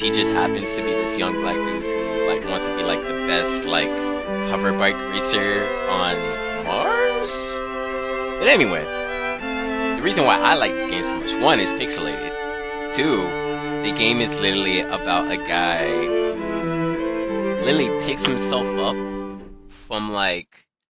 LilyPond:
<<
  \new Staff \with { instrumentName = "violin" } { \time 4/4 \tempo 4 = 99 a'4 cis''4 b'4 c''4 | d''4 e''4 d''2 | e''2 f''4 g''4 | e''2 f''8 g''4 a''8~ |
a''8 g''2 a''4 fis''8~ | fis''1~ | fis''8 a''4. d''4 e''4 | c''2 b'2 | }
  \new Staff \with { instrumentName = "violin" } { \time 4/4 e'4 a'4 b'4 a'4 | g'2. b'4 | c''2. d''4 | c''2~ c''8 d''8 e''8 f''8 |
e''8 d''4 c''8 ais'8 a'4.~ | a'1~ | a'2 gis'8 a'8 b'4~ | b'8 a'16 g'16 a'4 g'2 | }
  \new Staff \with { instrumentName = "viola" } { \time 4/4 cis'4 e'2. | d'4 c'4 d'4 g'4~ | g'2 a'4 g'4~ | g'2.~ g'8 c'8~ |
c'8 d'4 e'2 d'8~ | d'1~ | d'4. e'8 f'4 e'4~ | e'4 d'2. | }
  \new Staff \with { instrumentName = "cello" } { \time 4/4 a,4 a4 gis4 a4 | b4 c'4 b4 g4 | c'4 b4 a4 b4 | c'2~ c'8 b4 a8~ |
a8 b4 c'4 cis'4 d'8~ | d'4. d2~ d8 | d'4. c'8 b8 a8 gis8 e8 | a8 g8 fis8 d8 g2 | }
>>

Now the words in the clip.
He just happens to be this young black dude who like wants to be like the best like hover bike racer on Mars. But anyway, the reason why I like this game so much, one, is pixelated. Two, the game is literally about a guy who literally picks himself up from like